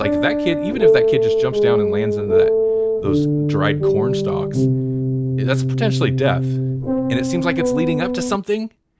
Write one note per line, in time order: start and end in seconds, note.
0.00 0.74 D4
0.78 1.50 A3
1.50 2.26 G#3
2.28 3.04 A3
3.04 3.79 D3
3.79 4.53 G3
4.53 6.81 C3
6.86 7.57 C4
7.57 8.33 B3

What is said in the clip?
like that kid, even if that kid just jumps down and lands into that those dried corn stalks, that's potentially death. And it seems like it's leading up to something.